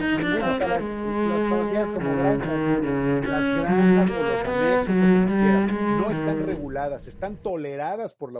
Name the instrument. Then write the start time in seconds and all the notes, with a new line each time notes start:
cello
0.00 D#4
0.21 D4
0.40 C4
0.63 A#3
0.79 G#3
1.99 C#3
2.44 D#3
2.82 C#3
3.25 C#4
3.67 F#3
4.07 A#3
4.45 B3
4.87 F#3
5.28 G3
5.69 G#3
6.09 D#3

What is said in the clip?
Ninguno. Hasta las, las conocidas como granjas, Julián. Las granjas o los anexos o como quieras, no están reguladas, están toleradas por la